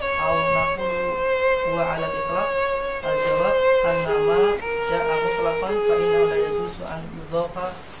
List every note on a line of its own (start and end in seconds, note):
0.00 0.77 C#5
0.77 1.96 C5
1.97 3.02 C#5
3.02 4.06 C5
4.06 4.59 G#4
4.60 5.66 A#4
5.67 6.72 G#4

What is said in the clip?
aw naqulu huwa ala itlaq al jawab annama ja'a mutlaqan fa inna la yajuzu an yudhafa